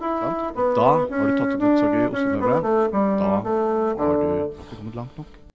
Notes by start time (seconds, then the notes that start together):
0.00 E4
0.55 B3
1.09 C#4
1.58 D4
2.11 C#4
2.39 B3
2.62 A3
2.92 G3
3.42 A3
3.96 D3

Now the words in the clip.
Sant? Og da har du tatt ut et soggy ostesmørbrød. Da har du Du har ikke kommet langt nok.